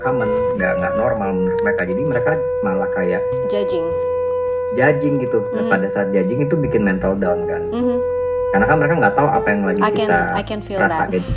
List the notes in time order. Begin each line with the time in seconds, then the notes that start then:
0.00 B4
0.58 C#5
1.22 A#4
1.86 B4
7.20 G#4
7.78 B4
9.31 A4
9.62 G#4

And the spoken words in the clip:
common nggak nggak normal menurut mereka jadi mereka malah kayak judging judging gitu mm -hmm. pada saat judging itu bikin mental down kan mm -hmm. karena kan mereka nggak tahu apa yang lagi I can- kita I can feel rasain